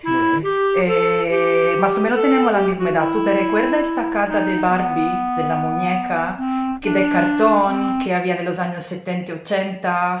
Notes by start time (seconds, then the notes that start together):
0.03 E4
0.42 G4
0.85 A4
1.29 G4
2.11 A4
2.53 G4
2.77 F#4
2.96 E4
4.26 D#4
4.68 B3
6.35 C4
6.83 D4
7.65 C4